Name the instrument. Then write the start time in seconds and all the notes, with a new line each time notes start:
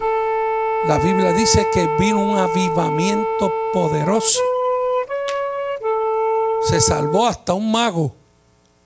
saxophone
0.00 A4
4.33 B4
5.06 C#5
5.80 A4